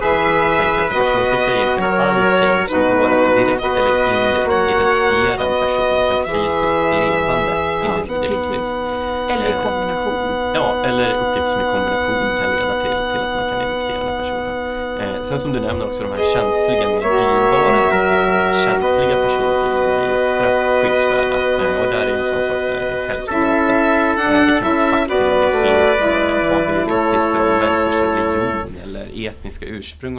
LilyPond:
<<
  \new Staff \with { instrumentName = "violin" } { \time 4/4 \tempo 4 = 67 e''4 dis''4 cis''4 b'4 | dis''4 fis''4 dis''4 e''4~ | e''4 fis''2.~ | fis''1~ |
fis''2 dis''4 e''4~ | e''4 dis''2.~ | dis''2 e''4 fis''8 e''8 | d''2 cis''2 | }
  \new Staff \with { instrumentName = "trumpet" } { \time 4/4 b'2 ais'4 fis'4 | b'4 cis''4 b'2~ | b'1~ | b'1~ |
b'2. cis''4 | ais'4 b'2.~ | b'2 a'2 | b'2 a'2 | }
  \new Staff \with { instrumentName = "saxophone" } { \time 4/4 gis'4 fis'2 dis'4 | fis'2. gis'4~ | gis'4 dis'2.~ | dis'1~ |
dis'2 gis'4 fis'4~ | fis'1~ | fis'2 e'4 d'8 e'8 | fis'4 e'2. | }
  \new Staff \with { instrumentName = "bassoon" } { \time 4/4 e4 b4 fis4 b,4 | b4 ais4 b4 e4~ | e4 b2.~ | b1~ |
b2. ais4 | fis4 b2.~ | b2 cis'4 d'8 cis'8 | b8 a8 gis8 e8 a2 | }
>>